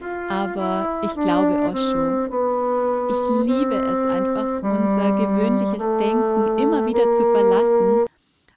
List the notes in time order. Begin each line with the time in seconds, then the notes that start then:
0.00 F4
0.58 E4
1.15 D4
1.72 C4
2.29 B3
3.46 C4
4.62 G3
5.77 A3
6.92 A#3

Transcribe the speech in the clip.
aber ich glaube Osho. Ich liebe es einfach, unser gewöhnliches Denken immer wieder zu verlassen